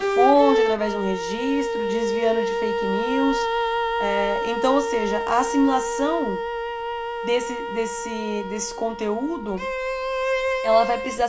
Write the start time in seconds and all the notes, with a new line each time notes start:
0.00 G4
0.38 A4
0.79 A#4
9.57 C5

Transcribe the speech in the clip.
fonte, através de um registro, desviando de fake news. É, então, ou seja, a assimilação desse, desse, desse conteúdo ela vai precisar